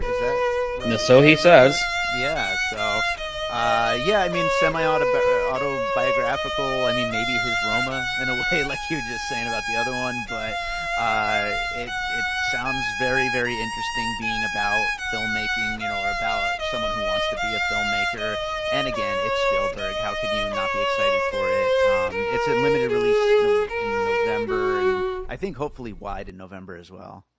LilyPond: \new Staff \with { instrumentName = "violin" } { \time 4/4 \tempo 4 = 76 b'4 dis''4 f''4 fis''8 f''8 | dis''4. cis''8 b'4 cis''4 | dis''4 f''4 fis''4 gis''4~ | gis''4 f''2 fis''4 |
gis''4 ais''4 gis''4 fis''4 | f''4 dis''4 f''4 dis''4 | cis''4 dis''4 cis''4 c''4 | ais'4 gis'4 ais'4 fis'4 | }